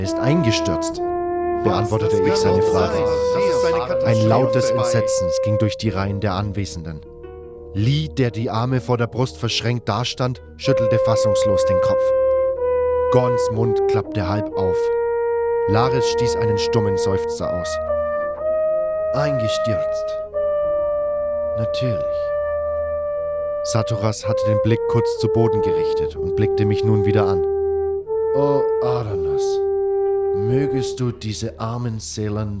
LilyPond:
\new Staff \with { instrumentName = "horn" } { \time 4/4 \tempo 4 = 62 e'4 f'4 a'4 b'4 | c''2 ais'2~ | ais'2. c''4~ | c''4 b'4 g'8 dis'8 ais'4~ |
ais'2 dis''8 d''8 dis''4~ | dis''4 d''2.~ | d''4 c''8 ais'8 a'4 g'4~ | g'4 a'4 g'2 | }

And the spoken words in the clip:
ist eingestürzt, beantwortete ich seine Frage. Ein Laut des Entsetzens ging durch die Reihen der Anwesenden. Lee, der die Arme vor der Brust verschränkt dastand, schüttelte fassungslos den Kopf. Gons Mund klappte halb auf. Laris stieß einen stummen Seufzer aus. Eingestürzt. Natürlich. Saturas hatte den Blick kurz zu Boden gerichtet und blickte mich nun wieder an. O Adanas, mögest du diese armen Seelen